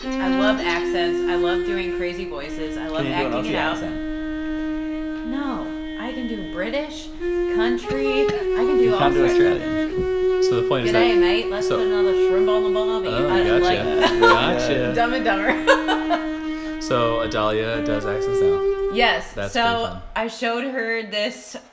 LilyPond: \new Staff \with { instrumentName = "viola" } { \time 4/4 \tempo 4 = 100 c'4 f'2. | dis'1~ | dis'1 | f'4 gis'4 fis'4 f'4 |
dis'8 fis'4. f'4 fis'4~ | fis'2 f'4 fis'8 f'8 | dis'1~ | dis'4. d'8 g'2 | }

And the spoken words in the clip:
I love accents. I love doing crazy voices. I love Can you do an acting it out. accent? No, I can do British, country. I can do You all can't do sorts- Australian. So the point is G'day, that mate. Let's so- put another shrimp on the barbie. oh, I, gotcha, Like, gotcha. Dumb and Dumber. So Adalia does accents now. yes. That's pretty so fun. I showed her this